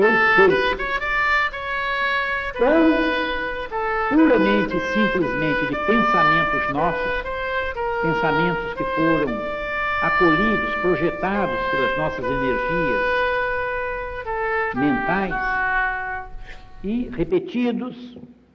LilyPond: \new Staff \with { instrumentName = "oboe" } { \time 4/4 \tempo 4 = 118 a'4 b'8 cis''8 d''4 cis''4~ | cis''4 b'2~ b'16 a'8.~ | a'16 b'4 c''4 b'4 d''8.~ | d''4~ d''16 b'4 c''4 ais'8.~ |
ais'4~ ais'16 c''4 d''4.~ d''16~ | d''2~ d''16 c''4.~ c''16 | b'1 | a'4 g'4 fis'2 | }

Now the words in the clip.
efeito. Ou puramente e simplesmente de pensamentos nossos, pensamentos que foram acolhidos, projetados pelas nossas energias mentais e repetidos,